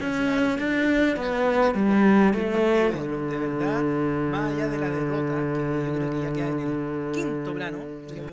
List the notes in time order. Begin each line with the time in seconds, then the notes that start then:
0.00 C#4
0.58 D4
1.16 B3
1.74 G3
2.33 A3
2.93 D3